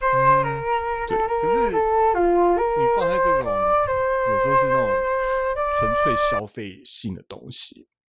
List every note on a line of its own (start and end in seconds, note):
0.01 0.43 C5
0.43 1.07 A#4
1.09 1.27 A4
1.27 1.70 A#4
1.72 2.14 A4
2.14 2.57 F4
2.57 3.00 A#4
3.00 3.43 C5
3.44 3.87 D5
3.87 5.55 C5
5.55 6.39 D5